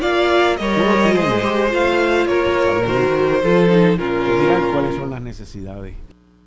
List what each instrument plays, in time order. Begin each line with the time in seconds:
0.00 cello A#3, viola F4, violin D5 F5
0.56 cello G3, viola A#4, violin C#5 D#5
1.13 cello G#3, viola G#4, violin C5
1.43 viola G4
1.69 cello A3, viola F4, violin F5
2.25 cello A#3, violin A#4 C#5
2.85 cello D#3, viola F#4, violin C5
3.42 cello F3, viola F4, violin A4
3.69 viola D#4
3.98 cello A#2, viola C#4, violin F4 A#4